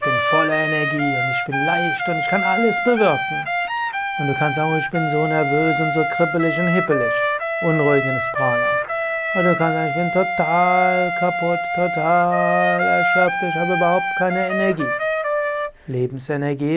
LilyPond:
\new Staff \with { instrumentName = "trumpet" } { \time 4/4 \tempo 4 = 122 d''4 dis''4 f''4 g''4 | f''2 g''4 f''8 ais''8 | g''2 f''2~ | f''4 e''4 d''4 e''4~ |
e''4 d''4 e''4. f''8~ | f''1~ | f''4 dis''4 f''4 g''4~ | g''4 f''8 dis''8 d''8 dis''8 d''4 | }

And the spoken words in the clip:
bin voller Energie und ich bin leicht und ich kann alles bewirken. Und du kannst sagen, oh, ich bin so nervös und so kribbelig und hippelig. Unruhiges Prana. Oder du kannst sagen, ich bin total kaputt, total erschöpft, ich habe überhaupt keine Energie. Lebensenergie